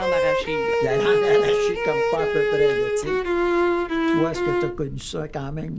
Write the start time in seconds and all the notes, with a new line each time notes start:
0.00 C5
0.45 A#4
0.88 G#4
1.74 A#4
2.17 G#4
3.06 F#4
3.24 F4
3.89 E4
4.34 F4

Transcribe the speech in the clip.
en arracher, là. Il allait en arracher comme pas à peu près, là, tu sais. Toi, est-ce que tu as connu ça quand même